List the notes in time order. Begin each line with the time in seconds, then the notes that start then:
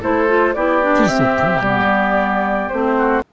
0.00 A3 E4 A4 C5
0.27 F4
0.54 B3 E4 G4 D5
0.82 D4
1.07 C4 E5
1.61 G3 B3 D5
2.69 A3 C4 C5
2.98 F#4